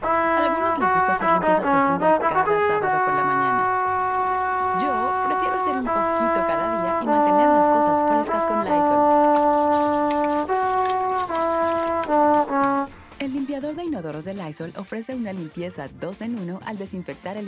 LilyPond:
\new Staff \with { instrumentName = "trombone" } { \time 4/4 \tempo 4 = 149 e'2 fis'4 e'8 dis'8 | cis'4 dis'8 e'16 fis'16 gis'4 fis'4~ | fis'1~ | fis'2~ fis'8 e'4.~ |
e'4. d'2~ d'8~ | d'8 e'4 d'2~ d'8~ | d'2 fis'2 | e'2 d'4 cis'4 | }